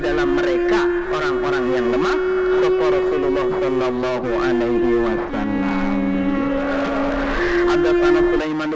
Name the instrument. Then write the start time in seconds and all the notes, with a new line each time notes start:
viola
0.00 F4
1.05 F#4
4.25 F4
5.27 C#4
7.37 F4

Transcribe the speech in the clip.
dalam mereka orang-orang yang lemah. Sapa Rasulullah sallallahu alaihi wasallam Haddatsana Sulaiman